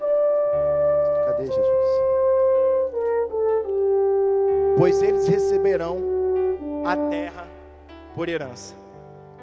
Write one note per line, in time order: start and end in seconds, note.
0.00 1.46 D5
1.47 2.93 C5
2.93 3.29 A#4
3.30 3.64 A4
3.64 5.83 G4
5.86 6.59 F#4
6.59 7.32 D4